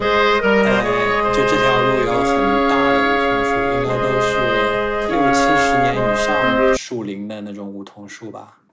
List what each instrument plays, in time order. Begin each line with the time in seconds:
0.00 bassoon G#3, clarinet G#4, oboe C5, flute D#5
0.39 bassoon G3, clarinet A#4, oboe A#4
0.65 oboe C5
0.82 bassoon G#3, clarinet G#4, oboe C#5
1.23 oboe C5
2.05 bassoon C#4, oboe C#5, flute F5
3.86 bassoon G#3, oboe C5, flute D#5
5.08 bassoon C#4, oboe C#5, flute F5
5.49 bassoon C#3
5.92 bassoon G#3, oboe C5, flute D#5
6.39 bassoon C4
6.57 clarinet G4